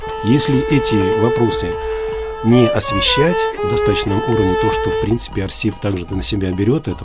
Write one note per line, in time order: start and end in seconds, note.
0.01 2.51 A4
2.51 2.76 D5
2.82 3.06 C#5
3.06 3.28 B4
3.28 3.53 A4
3.56 4.07 G#4
4.07 5.07 A4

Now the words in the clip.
если эти вопросы не освещать в достаточном уровне то, что, в принципе, Арсип также на себя берет, это